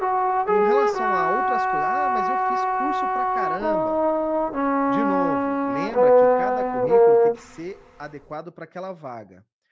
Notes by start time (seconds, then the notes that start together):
0.00 F#4
0.47 G#4
0.93 F#4
3.60 D#4
4.52 C#4
5.94 B3
6.87 A#3